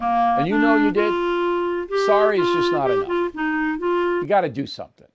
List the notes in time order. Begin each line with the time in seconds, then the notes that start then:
0.00 A#3
0.48 D4
0.93 F4
1.88 G4
2.34 F4
2.82 G4
3.05 F4
3.34 D#4
3.78 F4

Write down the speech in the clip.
and you know you did, sorry is just not enough. You got to do something.